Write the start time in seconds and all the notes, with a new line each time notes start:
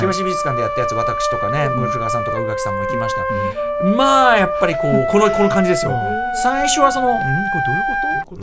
0.00 D5
2.35 C5
3.53 D5
4.71 E5
5.88 F#5
7.06 G5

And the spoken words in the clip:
千葉市美術館。でやったやつ私とかね古川さんとか宇垣さんも行きました、まあやっぱりこうこのこの感じですよ、うん。最初はそのん。これどういうこと？どういうこと？